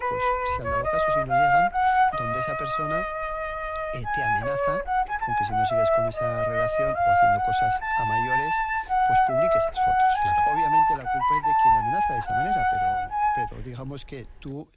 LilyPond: \new Staff \with { instrumentName = "flute" } { \time 4/4 \tempo 4 = 142 b'4. cis''8 dis''4 f''4 | fis''4 dis''2.~ | dis''4. gis''4 cis''4 fis''8 | gis''16 a''16 gis''8 fis''8 e''4 dis''4.~ |
dis''8 f''4 fis''4 a''4.~ | a''4 fis''4 e''4 fis''4 | gis''4 a''4 fis''8 b''8 a''4 | gis''4 fis''2 gis''4 | }